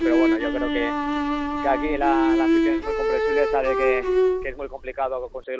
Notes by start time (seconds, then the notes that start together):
0.00 E4
0.39 D4
2.00 E4
2.82 A4
3.64 G4
4.02 F#4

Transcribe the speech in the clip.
Pero bueno, yo creo que que aquí la, la afición es muy comprensible, sabe que, que, es muy complicado conseguir